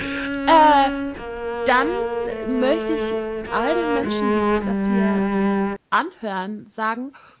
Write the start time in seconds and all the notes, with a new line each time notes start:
0.00 C#4
1.17 A#3
2.30 A3
3.46 A#3
4.05 G#3
4.62 G3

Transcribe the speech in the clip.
äh, dann möchte ich all den Menschen, die sich das hier anhören, sagen,